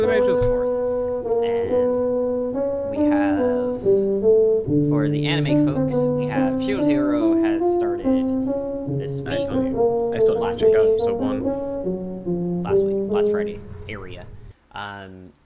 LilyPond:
\new Staff \with { instrumentName = "tuba" } { \time 4/4 \tempo 4 = 142 b2. ais4 | b2 cis'4 d'4 | b4 g4 a4 d4~ | d4 d'8 c'8 b4 c'4 |
d'4 e'4 f'4 c'4 | cis'4 cis4 cis'8 c'8 ais4 | a8 ais8 a4 ais8 c'8 cis'4 | fis4 f4 g4 gis4 | }